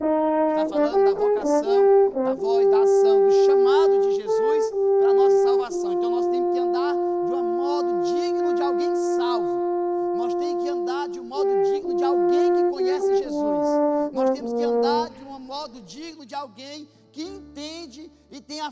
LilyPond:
\new Staff \with { instrumentName = "horn" } { \time 4/4 \tempo 4 = 127 dis'4. d'8 g'8 gis'8 d'8 g'8~ | g'8 c'8 g'2.~ | g'4 a'4 g'2 | f'1~ |
f'1~ | f'1 | g'4 f'2 fis'8 g'8 | d'2 c'8 ais4. | }